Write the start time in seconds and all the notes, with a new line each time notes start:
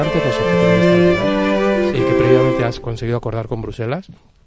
0.00 A3 A4 C5 D5
0.43 F3
0.79 F4
1.16 G3 B4
1.22 D4
1.58 G4
1.75 F4
1.94 C3 E4 G4 C5